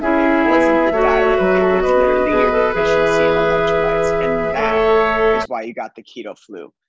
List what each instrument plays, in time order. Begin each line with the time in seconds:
0.00 bassoon C#4, clarinet E4, oboe G#4, flute E5
0.46 bassoon B3
0.91 bassoon A3, clarinet F#4, oboe C#5
1.37 bassoon F#3, oboe B4
1.60 oboe A4
1.81 bassoon B3, oboe B4, flute D#5
2.28 bassoon B2, clarinet G#4
2.51 clarinet A4
2.73 bassoon E3, clarinet G#4, flute E5
4.54 bassoon A3, clarinet A4, oboe C#5